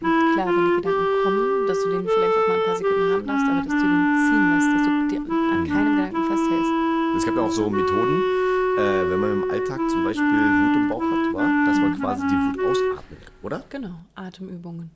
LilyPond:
\new Staff \with { instrumentName = "clarinet" } { \time 4/4 \tempo 4 = 148 e'4 f'4 g'2~ | g'4 a'2 g'4 | cis'4 d'2.~ | d'4 e'4 d'4 e'4~ |
e'2. fis'4~ | fis'1 | e'4 d'2 e'4 | d'4. cis'16 b16 cis'4 fis'4 | }